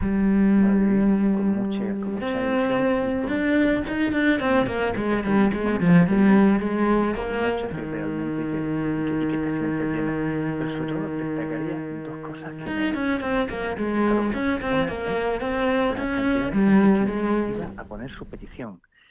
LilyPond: \new Staff \with { instrumentName = "cello" } { \time 4/4 \tempo 4 = 109 g1 | c'2 d'4 dis'8 d'8 | c'8 ais8 gis8 g8 gis8 f8 g4 | gis4 ais4 dis2~ |
dis1~ | dis2. dis'8 cis'8 | c'8 ais8 gis4 cis'8 c'8 ais4 | c'4 cis'4 g4 gis4 | }